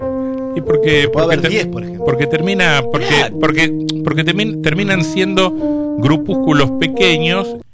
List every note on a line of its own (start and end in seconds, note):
0.00 0.65 C4
0.65 1.31 A3
1.32 1.98 F3
1.98 3.30 A#3
3.31 4.92 D#3
4.92 5.58 D#4
5.59 6.25 D4
6.29 6.93 C4
6.93 7.59 A#3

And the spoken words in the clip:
Y porque, Puede porque haber ter- 10, por ejemplo. Porque termina, porque, porque, porque termin- terminan siendo grupúsculos pequeños